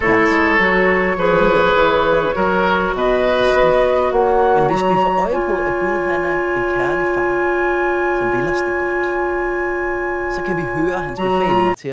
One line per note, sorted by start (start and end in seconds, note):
0.00 0.28 A3
0.00 0.59 E4
0.00 1.16 A4
0.00 2.95 C#5
0.30 0.58 G#3
0.58 1.16 F#3
0.58 1.17 F#4
1.16 1.74 F3
1.16 2.34 G#4
1.16 2.35 B4
1.74 2.33 E3
2.34 2.93 F#3
2.34 5.28 F#4
2.34 2.94 A#4
2.93 3.52 B2
2.93 4.12 B4
2.93 4.12 D#5
3.53 4.11 B3
4.11 4.70 A#3
4.11 11.74 C#5
4.11 4.68 F#5
4.68 5.29 F#3
4.68 5.27 A#5
5.29 11.17 C#4
5.29 11.18 F4
5.29 11.16 G#5
11.16 11.74 F#3
11.16 11.45 F#4
11.16 11.74 A#5
11.45 11.74 F4